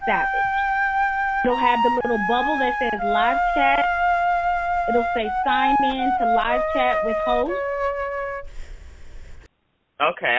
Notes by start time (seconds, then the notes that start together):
0.00 G5
1.49 A#5
1.99 G#5
2.98 F5
5.21 F#5
5.43 G#5
5.97 F#5
6.18 F5
6.46 D#5
7.47 C#5